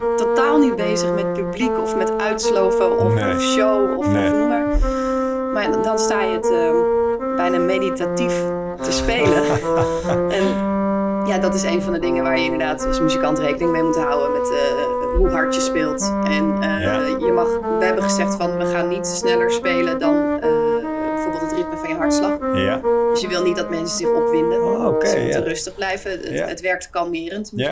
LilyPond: \new Staff \with { instrumentName = "bassoon" } { \time 4/4 \tempo 4 = 75 ais4 f4 a4 ais4 | c'4 d'4 c'4 a4 | ais4 c'4 f4 c8 d8 | e8 f8 g2 c4 |
c'4 b2 c'4 | g4 c'8 ais8 a8 g8 f4 | ais8 c'8 d'8 ais8 dis'4. d'8 | c'8 ais8 gis4 ais4 dis4 | }